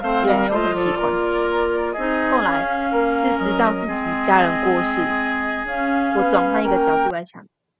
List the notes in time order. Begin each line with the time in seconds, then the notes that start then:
0.00 A3 C4 C5 F5
0.26 G3 A#4
0.48 A3 F4 C5 D#5
0.72 F3 A4 D5
0.98 A#3 A#4
1.92 C4 D#4 G#4 D#5
2.41 C#4 F5
2.91 A#3 A#4
3.38 F#3 D#5
3.87 G#3 C4 G#4
5.64 C#4 F5
6.15 B3
6.62 A#3 A#4 G5